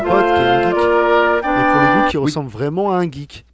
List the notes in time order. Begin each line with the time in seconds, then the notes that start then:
0.00 A3 F4 C5 F5
0.70 A#3 A#4 D5
1.41 B3 D4 D5 G5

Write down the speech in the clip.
pote qui est un geek. Et pour le coup, qui ressemble vraiment à un geek.